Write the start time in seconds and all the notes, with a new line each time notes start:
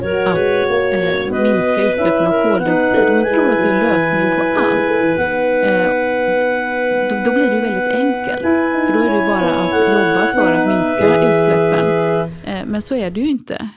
0.00 F#3 F#4 A#4 C#5
0.34 G#3 B4
0.67 A#3 C#5
1.28 B3 B4 D#5
1.95 C#4 E4 E5
2.28 A#4
2.58 B3 D#4 F#5
2.64 B4
2.93 A3
3.23 G#3 E4 G#5
3.57 F#3
3.88 E3
4.21 F#3
4.54 G#3
4.87 A3
4.99 E3
5.17 B3 D#4 F#5
8.39 E4 G#5
8.72 D#4
9.03 C#4 C#5
9.40 B3
9.71 A3 F#5
10.32 B3 D#4 B4
10.65 E5
10.97 E3 G#4